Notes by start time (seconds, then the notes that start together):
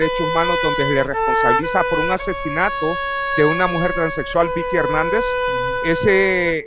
0.00 B4
1.13 A4
1.62 B4
2.18 C#5
4.37 B4